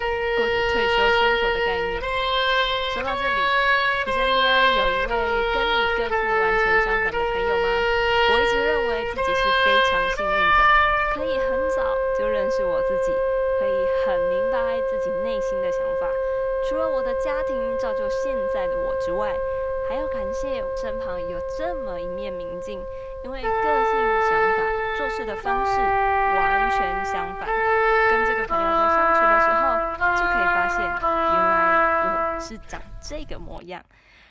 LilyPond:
\new Staff \with { instrumentName = "oboe" } { \time 4/4 \tempo 4 = 59 ais'2 c''4 cis''4 | c''4 ais'4 a'4 ais'4~ | ais'4 c''4 d''4 c''4~ | c''1~ |
c''1~ | c''2. a'4~ | a'4 g'2 a'4 | e'4. f'4 e'4. | }